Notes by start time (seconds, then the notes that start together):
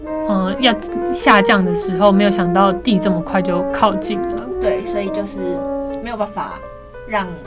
0.00 D#4
0.41 C#4
0.59 D#4
0.82 F4
1.21 A#4
1.62 G#4
1.82 F#4
2.01 F4
2.83 D#4
3.23 C#4
3.85 D#4
4.02 F4
4.46 F#4
4.83 F4
5.06 D#4
5.26 C#4